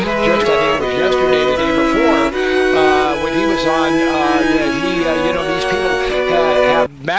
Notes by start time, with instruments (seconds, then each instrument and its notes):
0.00 cello G#3, viola G#4, violin B4 E5
0.43 cello A#3, violin C#5
0.78 cello B3, viola F#4, violin B4 D#5
1.56 cello C#4, viola E4, violin E5
1.94 violin A#4
2.30 cello D#4, viola F#4, violin B4 F#5
3.05 viola E4, cello E4, violin G#5
4.20 cello D#4
4.59 cello C#4, violin C#5
4.99 cello B3
5.35 cello A#3, viola F#4, violin F#5
6.09 cello B3, violin B4 D5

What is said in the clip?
just I think it was yesterday, the day before, uh, when he was on, uh, that he, uh, you know, these people ha- have